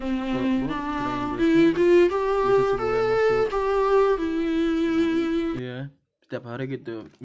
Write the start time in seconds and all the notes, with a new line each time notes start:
0.00 C4
0.68 D4
1.38 E4
1.76 F4
2.09 G4
2.78 A4
3.50 G4
4.17 E4